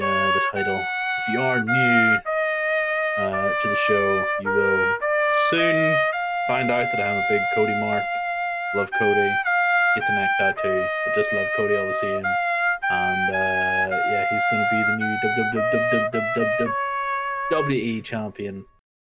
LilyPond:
\new Staff \with { instrumentName = "trumpet" } { \time 4/4 \tempo 4 = 108 cis''4 fis''2 f''4 | dis''2 d''2 | ais'4 d''4 dis''4 f''4~ | f''1 |
g''4 f''4 g''4 dis''4~ | dis''2 f''4 g''4 | gis''4 f''2 fis''4 | dis''4 e''8 dis''8 cis''2 | }